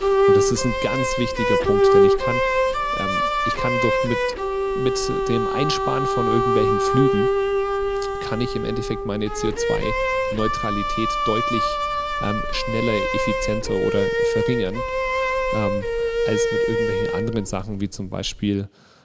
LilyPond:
\new Staff \with { instrumentName = "viola" } { \time 4/4 \tempo 4 = 110 g'4 c''4. b'8 g'4 | c''4 d''4. c''4 b'8 | g'1~ | g'1~ |
g'4 gis'8 ais'8 c''4 d''4~ | d''2. c''4~ | c''4 ais'2 c''4~ | c''4 ais'2. | }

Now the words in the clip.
Und das ist ein ganz wichtiger Punkt, denn ich kann, ähm, ich kann doch mit, mit dem Einsparen von irgendwelchen Flügen, kann ich im Endeffekt meine CO2-Neutralität deutlich ähm, schneller, effizienter oder verringern, ähm, als mit irgendwelchen anderen Sachen, wie zum Beispiel,